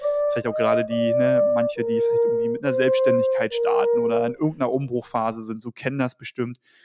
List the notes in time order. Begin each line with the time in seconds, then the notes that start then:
0.00 D5
0.44 D#5
0.89 D5
1.76 A#4
2.63 C5
3.50 A#4